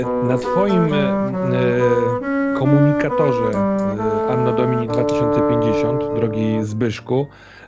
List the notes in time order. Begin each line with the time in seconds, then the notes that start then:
0.01 B2
0.42 B3
0.67 A3
0.88 G3
1.31 F#3
1.78 B3
2.20 C#4
2.63 D4
3.08 B3
3.52 G3
3.97 A3
4.86 D3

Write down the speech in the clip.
Na twoim e, e, komunikatorze e, Anno Domini 2050, drogi Zbyszku,